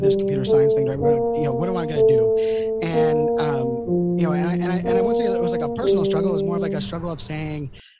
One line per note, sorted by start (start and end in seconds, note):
0.00 0.46 G3
0.46 0.95 A3
1.01 1.94 A#3
1.94 2.91 A3
2.92 3.86 A#3
3.86 4.83 F3
4.84 5.81 A#3
5.82 6.78 G3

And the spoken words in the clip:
this computer science thing? Do I you know what am I going to do? And um, you know, and I, and I and I wouldn't say it was like a personal struggle. It was more of like a struggle of saying,